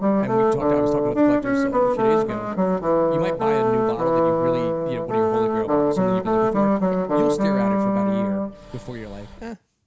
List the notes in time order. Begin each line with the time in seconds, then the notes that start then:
0.00 G3
0.27 A3
0.59 D3
1.14 D4
1.42 C#4
1.71 B3
1.96 A3
2.28 G#3
2.56 F#3
2.80 E3
3.38 A3
3.96 E3
5.08 A3
5.67 D3
5.95 F#3
6.24 A3
6.53 G3
6.80 F#3
7.08 D3
7.37 G3